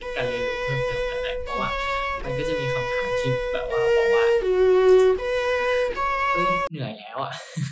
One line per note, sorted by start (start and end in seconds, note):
0.01 1.46 B4
1.46 2.20 C#5
2.23 3.70 B4
3.70 4.41 A#4
4.41 5.15 F#4
5.18 5.92 B4
5.95 6.67 C#5